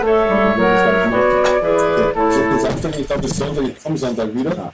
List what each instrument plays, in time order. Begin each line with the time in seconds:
0.00 bassoon A3, clarinet A4, oboe C#5, flute E5
0.28 bassoon G3
0.57 bassoon F#3, clarinet A#4, flute F#5
0.85 flute E5
1.10 bassoon B3, clarinet F#4, flute D5
1.61 bassoon E3, clarinet G#4, oboe B4
2.14 bassoon A3, clarinet E4, oboe A4, flute C#5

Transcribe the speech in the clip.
Also du willst es gar nicht machen. Okay. Also ich bin Samstag, ich glaube bis Sonntag, ich komme Sonntag wieder.